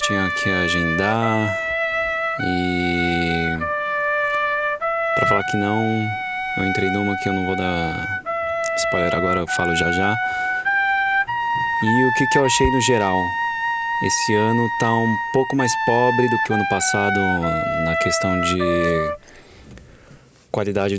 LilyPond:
\new Staff \with { instrumentName = "trumpet" } { \time 4/4 \tempo 4 = 100 d''2 e''2 | fis''2 d''2 | e''4 fis''2.~ | fis''4.~ fis''16 e''2 fis''16~ |
fis''4.~ fis''16 g''4 ais''4 a''16~ | a''8. ais''2.~ ais''16~ | ais''2 a''4. g''8 | fis''4 e''2 d''4 | }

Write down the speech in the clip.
tinha que agendar. E para falar que não, eu entrei numa que eu não vou dar spoiler agora, eu falo já já. E o que, que eu achei no geral? Esse ano tá um pouco mais pobre do que o ano passado na questão de qualidade